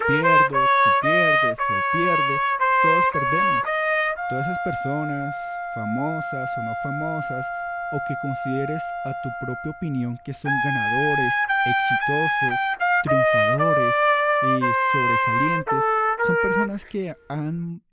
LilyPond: \new Staff \with { instrumentName = "trumpet" } { \time 4/4 \tempo 4 = 115 ais'8 c''8 cis''4 dis''4 cis''4~ | cis''4 c''4 cis''4 dis''4 | f''1~ | f''1~ |
f''1 | gis''2 g''4 gis''4 | g''8 f''8 dis''4 d''2 | c''2 a'4 ais'4 | }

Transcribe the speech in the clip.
pierdo, tú pierdes, él pierde, todos perdemos. Todas esas personas, famosas o no famosas, o que consideres a tu propia opinión que son ganadores, exitosos, triunfadores y sobresalientes, son personas que han